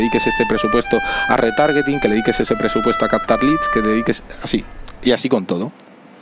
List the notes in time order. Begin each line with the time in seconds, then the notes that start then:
0.00 A5
0.55 D5
0.84 G5
1.36 F#5
1.91 G5
2.16 F#5
2.46 E5
3.27 D5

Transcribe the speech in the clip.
dediques este presupuesto a retargeting, que le dediques ese presupuesto a captar leads, que le dediques así, y así con todo.